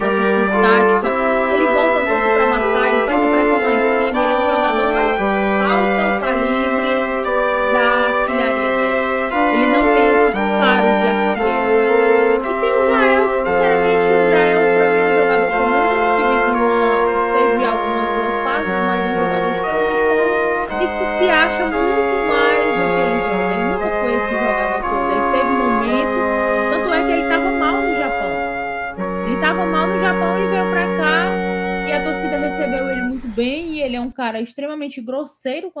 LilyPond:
<<
  \new Staff \with { instrumentName = "trumpet" } { \time 4/4 \tempo 4 = 58 d''4 e''2 f''4 | g''4. f''8 e''4 d''4 | e''4 f''4 g''4 f''4 | e''4 f''2. |
cis''8 c''8 cis''2 dis''4 | fis''4 f''2 dis''4 | cis''4 dis''4 f''2 | cis''2 fis''2 | }
  \new Staff \with { instrumentName = "viola" } { \time 4/4 ais'8 a'8 g'4 c''8 b'8 a'4 | d''8. c''16 b'4 c''4 d''4 | c''4 b'8 a'8 ais'4 a'4 | g'4 a'2 c''4 |
ais'1 | c''4 cis''2 c''4 | gis'1 | ais'1 | }
  \new Staff \with { instrumentName = "trombone" } { \time 4/4 g'8 f'8 e'4 a'8 g'8 f'8 e'8 | d'4 g'2.~ | g'4 f'4 d'4 c'4~ | c'2. f'4~ |
f'2 fis'4. f'8 | dis'4 gis'2~ gis'8 fis'8 | f'4 c'4 cis'2~ | cis'1 | }
  \new Staff \with { instrumentName = "bassoon" } { \time 4/4 g4 c'8 b8 a4 d'8 c'8 | b8 a8 g4 c'4 b4 | c'4 d'4 g4 a8 ais8 | c'4 f2 a4 |
ais4 gis4 fis8 f8 dis4 | gis4 cis8 dis8 f8 fis8 gis4 | cis4 gis4 cis'4 cis4 | fis1 | }
>>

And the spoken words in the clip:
na questão tática, ele volta muito para marcar, ele faz a pressão lá em cima, ele é um jogador, mas falta o calibre da artilharia dele. Ele não tem esse faro de artilheiro. E tem o Jael, que sinceramente o Jael para mim é um jogador comum, que vive uma teve algumas boas fases, mas é um jogador extremamente comum e que se acha muito mais do que ele joga. Ele nunca foi esse jogador todo, ele teve momentos, tanto é que ele estava mal no Japão. Ele estava mal no Japão e veio para cá e a torcida recebeu ele muito bem e ele é um cara extremamente grosseiro com